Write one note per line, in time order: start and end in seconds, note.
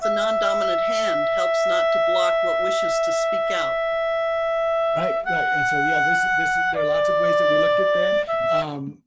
0.00 5.24 E5
5.24 6.74 F#5
6.74 8.24 D5
8.26 8.64 E5